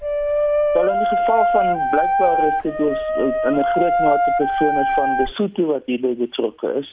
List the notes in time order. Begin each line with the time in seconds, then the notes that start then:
0.00 D5
0.88 F5
1.73 G5
2.64 D#5
3.53 F5
4.39 G5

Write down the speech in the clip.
Wel in die geval van blykbaar is dit dus in 'n groot mate persone van Lesotho wat hierby betrokke is.